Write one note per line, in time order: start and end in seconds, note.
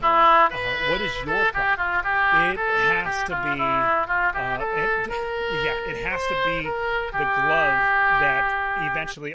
0.02 0.50 E4
0.50 1.26 B4
1.26 1.52 A4
1.53 1.77 G4
1.77 2.02 F4
2.03 2.54 G4
2.56 3.04 A4
3.04 3.29 G4
3.30 3.55 F4
3.57 4.07 E4
4.07 4.32 F4
4.33 4.59 G4
4.59 5.08 A4
5.08 6.10 A#4
6.11 6.61 C5
6.64 7.12 A#4
7.12 9.14 G4